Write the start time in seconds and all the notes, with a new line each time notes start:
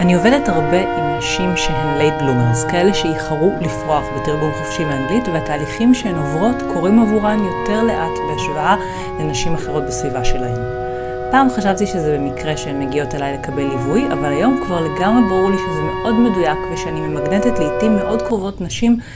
0.00 D4 F4 A#4 F5
1.21 D#4 G5
2.40 D#3
3.60 G#3 C5 G#5
6.02 C#4 F4 C#5
7.19 A#3 F#4 A#5
8.38 F#3
9.00 G#5
9.61 B3 D#5 F#5
12.32 G#5
13.49 C#4 F4 C#5
14.70 F#3 F#4 A#5
17.11 B3 B4 D5